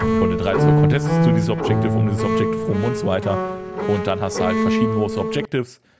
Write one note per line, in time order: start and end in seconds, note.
0.00 0.53 A3
0.56 1.06 D3
1.06 1.61 E3
1.65 2.18 A2
2.18 2.72 A3
2.72 3.23 G#3
3.23 3.78 F#3
3.81 4.35 G#3
4.39 5.45 A3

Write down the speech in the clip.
und in 3 Zoll contestest du dieses Objective, um dieses Objective rum und so weiter. Und dann hast du halt verschiedene große Objectives,